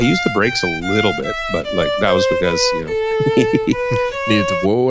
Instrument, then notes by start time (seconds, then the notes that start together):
violin
0.00 F5
0.42 G5
0.81 F5
1.22 E5
1.64 D5
2.04 C5
2.42 B4
2.87 A4
3.71 B4
4.11 C#5